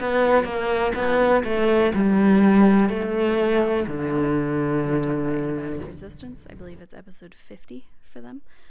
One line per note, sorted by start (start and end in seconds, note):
0.00 0.44 B3
0.44 0.92 A#3
0.95 1.43 B3
1.44 1.92 A3
1.94 2.89 G3
2.89 3.86 A3
3.86 5.80 D3